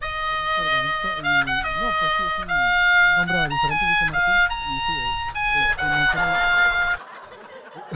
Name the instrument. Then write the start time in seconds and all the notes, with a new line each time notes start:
oboe
0.01 D#5
1.23 F5
1.46 F#5
1.63 D#5
2.48 F5
3.27 F#5
3.50 A#5
3.70 G#5
4.12 F5
4.49 A#5
5.34 G#5
5.77 F#5
6.15 F5